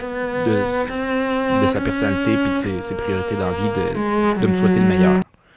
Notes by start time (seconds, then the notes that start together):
0.00 B3
0.88 C4
1.76 C#4
2.65 A#3
3.95 G#3
4.36 F#3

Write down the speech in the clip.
de, sa personnalité puis de ses, priorités dans de me souhaiter le meilleur.